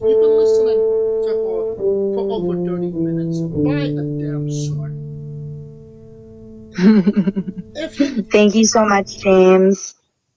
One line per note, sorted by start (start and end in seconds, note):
0.01 1.77 A3
1.77 2.35 G3
2.35 2.92 F3
2.92 3.51 E3
3.53 4.71 D3
4.71 9.40 A3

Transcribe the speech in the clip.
You've been listening to her for over 30 minutes. by a damn if you, Thank you so much, James.